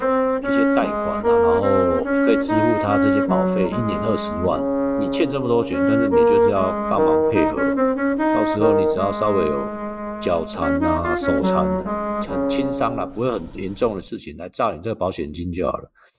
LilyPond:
\new Staff \with { instrumentName = "bassoon" } { \time 4/4 \tempo 4 = 147 c'4 cis'4 gis4 ais4 | c'4 cis'4 dis'4 cis'4 | fis4 gis2 cis4~ | cis2 cis'4 ais4 |
gis4 dis4 dis'8 cis'8 c'8 cis'8 | dis'4 dis4 gis2~ | gis2 cis'8 dis'8 f'8 cis'8 | fis4 gis4 cis2 | }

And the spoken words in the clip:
一些贷款啊，然后可以支付他这些保费，一年二十万。你欠这么多钱，但是你就是要帮忙配合，到时候你只要稍微有脚残啊、手残的，很轻伤啦，不会很严重的事情，来诈领这个保险金就好了。